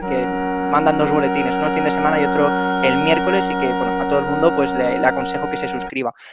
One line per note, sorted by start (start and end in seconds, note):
0.00 5.89 F#3
0.00 5.90 C#4
0.00 5.90 A#4
0.00 5.90 F#5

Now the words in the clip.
que mandan dos boletines, uno el fin de semana y otro el miércoles, y que, bueno, a todo el mundo pues le, aconsejo que se suscriba.